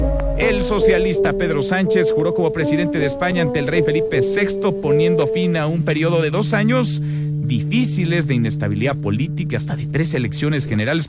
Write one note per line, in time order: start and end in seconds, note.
0.00 0.37 C#4
0.38 0.75 B3
0.78 1.13 A3
1.13 1.84 G3
1.84 2.58 A3
2.60 2.97 D4
2.99 3.34 C#4
3.34 3.71 B3
3.73 4.10 A3
4.11 4.84 G3
4.84 5.58 A3
5.58 10.76 D3